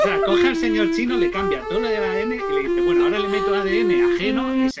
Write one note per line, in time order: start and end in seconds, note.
0.02 0.28 G4
0.28 0.51 F4
0.51 1.04 E4
1.08 1.32 F4
1.32 1.59 G4
1.61 2.38 A4
2.38 2.64 G4
2.66 3.14 F4
3.14 3.67 G4
3.67 4.20 F4
4.22 4.71 C4